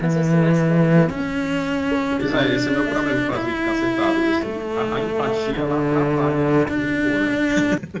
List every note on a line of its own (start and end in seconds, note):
0.00 1.09 E3
1.09 2.20 C#4
2.20 3.31 D4
3.35 4.41 E4
4.41 5.53 A3
5.56 6.67 D3
6.68 7.78 D4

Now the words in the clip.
pessoa se lascou no rio, não. Pois é, esse é meu problema com as videocacetadas, assim. A, a empatia, ela atrapalha o humor, né? Então,